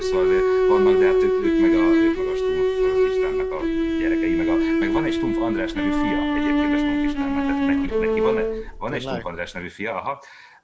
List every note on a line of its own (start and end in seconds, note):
0.00 1.43 F#4
1.43 2.14 E4
2.15 3.57 F#4
3.60 5.74 E4
5.74 7.15 D4
7.15 7.86 C#4
7.90 8.62 A3